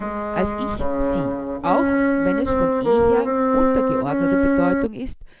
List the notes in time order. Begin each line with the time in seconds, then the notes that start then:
0.00 G#3
0.78 C#3
1.63 C#4
2.44 C4
2.83 A#3
3.24 C4
4.05 C#4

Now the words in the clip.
als ich sie, auch wenn es von eher untergeordneter Bedeutung ist,